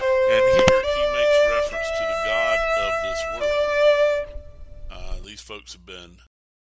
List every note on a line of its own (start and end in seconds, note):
0.00 0.83 C5
0.83 1.67 D5
1.71 3.40 E5
3.40 4.24 D5